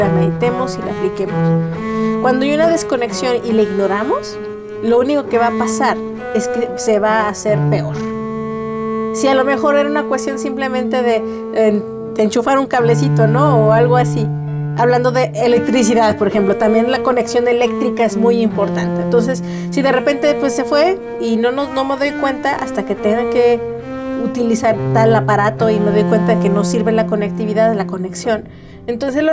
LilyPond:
\new Staff \with { instrumentName = "double bass" } { \time 4/4 \tempo 4 = 68 e8 fis8 gis8 e8 a4 gis8 fis8 | gis2 a4 b4 | fis8 d8 a2.~ | a2~ a8 d4.~ |
d4. d'4 ais4. | a8 g8 f4. ais4.~ | ais8 dis'8 d'8 c'8 ais4 c'4 | c4 f2. | }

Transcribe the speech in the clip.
la meditemos y la apliquemos. Cuando hay una desconexión y la ignoramos, lo único que va a pasar es que se va a hacer peor. Si a lo mejor era una cuestión simplemente de, de enchufar un cablecito, ¿no? O algo así. Hablando de electricidad, por ejemplo, también la conexión eléctrica es muy importante. Entonces, si de repente pues se fue y no, no, no me doy cuenta hasta que tenga que utilizar tal aparato y me doy cuenta que no sirve la conectividad, la conexión, entonces lo